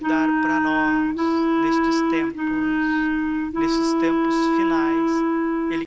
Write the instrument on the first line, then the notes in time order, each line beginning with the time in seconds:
clarinet
0.00 D#4
1.14 E4
2.34 D#4
3.51 E4